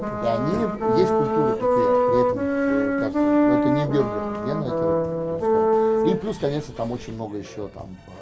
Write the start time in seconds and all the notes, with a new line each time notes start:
0.00 G#3
0.79 A3
1.58 B3
2.34 C#4
3.12 D4
3.88 G#3
4.64 E3
5.39 A3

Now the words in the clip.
И они, есть культура питья, при этом, э, кажется, ну, это не бюргер, Вена это, то есть, скажем. И плюс, конечно, там очень много еще там